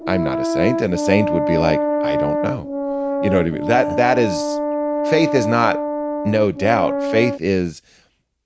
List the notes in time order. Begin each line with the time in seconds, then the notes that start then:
0.00 E4
0.85 D4
2.61 C#4
3.50 D4
6.54 C#4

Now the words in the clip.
I'm not a saint, and a saint would be like, "I don't know." You know what I mean? That that is faith is not no doubt. Faith is